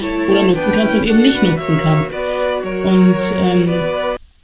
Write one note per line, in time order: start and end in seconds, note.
0.00 0.54 A3
0.00 0.52 E4
0.00 0.54 C#5
0.00 0.53 A5
0.54 0.80 B3
0.54 0.81 D4
0.54 1.06 B4
0.54 1.05 G5
0.80 1.06 C#4
0.80 1.07 E4
1.05 1.57 D4
1.05 4.17 F#4
1.05 1.34 A4
1.05 1.56 F#5
1.34 1.59 B4
1.56 2.10 A#3
1.56 2.10 C#5
1.56 2.08 E5
2.10 2.63 B3
2.10 2.62 B4
2.10 2.63 D5
2.63 3.67 F#3
2.63 3.66 A#4
2.63 3.66 C#5
3.66 4.17 B3
3.66 4.17 B4
3.66 4.17 D5